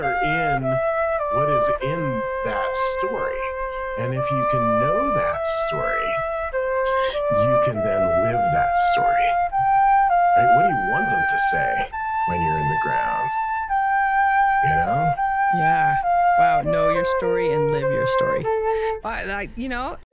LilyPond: \new Staff \with { instrumentName = "flute" } { \time 4/4 \tempo 4 = 101 f''4 e''4 d''4 c''4~ | c''2. d''4~ | d''4 e''2 c''4 | d''4 e''4 f''2 |
g''4 f''4 g''2 | a''2. g''4~ | g''4 f''8 g''4. f''4 | d''8 c''8 ais'4 c''4 a'4 | }